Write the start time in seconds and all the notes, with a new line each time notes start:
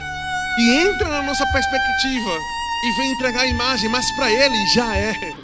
0.00 F#5
1.11 G5
2.15 A#5
3.19 A5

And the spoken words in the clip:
e entra na nossa perspectiva e vem entregar a imagem, mas para ele já é.